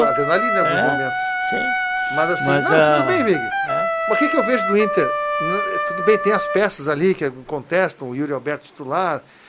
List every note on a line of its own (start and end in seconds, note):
0.00 0.73 E5
0.73 2.91 F#5
2.91 3.28 E5
3.32 3.51 F#5
3.51 3.68 G5
3.68 4.78 E5
4.78 6.64 D5